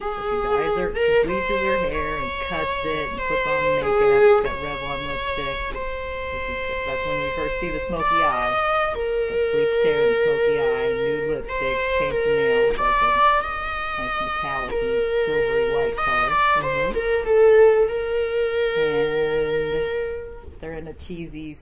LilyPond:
\new Staff \with { instrumentName = "viola" } { \time 4/4 \tempo 4 = 94 gis'4. ais'8 c''4 cis''4~ | cis''4 c''4 gis'4 cis''4~ | cis''4 c''2.~ | c''8 d''8 dis''4 ais'2~ |
ais'2 c''4 ais'4 | d''4 dis''2 ais'4~ | ais'4 dis''8 d''8 c''8 ais'8 a'4 | ais'1 | }